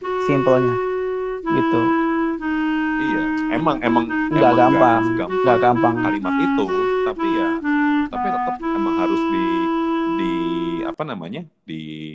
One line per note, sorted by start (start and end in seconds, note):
0.01 1.43 F#4
1.43 2.38 E4
2.38 3.81 D#4
3.82 4.06 E4
4.06 4.29 D#4
4.29 5.25 E4
5.26 5.72 F#4
5.72 5.94 E4
5.94 6.17 D#4
6.20 6.65 C#4
6.65 7.12 F#4
7.16 7.60 E4
7.60 8.08 D4
8.11 8.58 B3
8.59 10.94 E4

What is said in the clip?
simpelnya gitu. iya emang emang Nggak emang gampang, nggak segampang gampang. kalimat itu tapi ya tapi tetap emang harus di di apa namanya di